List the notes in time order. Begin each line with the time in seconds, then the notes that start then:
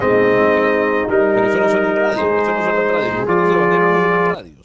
0.00 G#3 C4 D#4 D#5
1.08 G3 D#4 A#4
2.16 G#3 G#4 C5
2.74 C5
3.00 G#4
3.26 F3 F4 D5